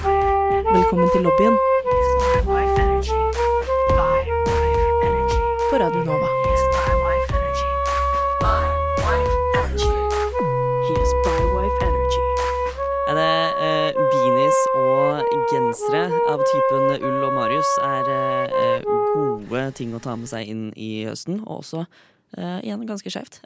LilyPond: \new Staff \with { instrumentName = "saxophone" } { \time 4/4 \tempo 4 = 99 g'4 a'8 b'8 c''4 b'4 | g'4 a'8 ais'8 c''4 ais'4~ | ais'2 c''2 | cis''2. b'4 |
gis'4 b'2.~ | b'4 cis''2 c''4~ | c''4 ais'4 gis'8 ais'8 c''4 | cis''2~ cis''8 c''8 gis'4 | }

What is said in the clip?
Velkommen til lobbyen Yes, bi wife energy. Bi wife energy. på Radio Nova. Yes, is wife energy. Bi wife energy. He is by wife energy. Er det eh, beanies og gensere av typen ull og Marius er eh, gode ting å ta med seg inn i høsten, og også eh, igjen ganske skjevt.